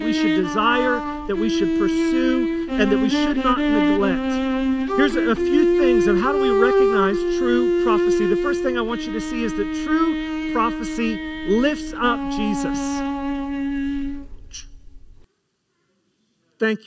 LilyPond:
\new Staff \with { instrumentName = "viola" } { \time 4/4 \tempo 4 = 135 dis'4 d'2 e'4~ | e'2 c'4 d'8 c'8 | d'4 c'2 g'8 e'8 | f'2 g'2 |
f'1 | dis'1~ | dis'2. cis'4~ | cis'1 | }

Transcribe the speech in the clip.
we should desire, that we should pursue, and that we should not neglect? Here's a few things of how do we recognize true prophecy. The first thing I want you to see is that true prophecy lifts up Jesus. Thank